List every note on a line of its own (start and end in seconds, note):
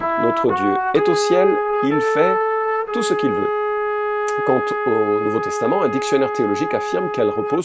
0.00 0.48 E4
0.49 0.96 F#4
0.96 1.90 G#4
1.90 2.86 A4
2.87 7.61 G#4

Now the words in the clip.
Notre Dieu est au ciel, il fait tout ce qu'il veut. Quant au Nouveau Testament, un dictionnaire théologique affirme qu'elle repose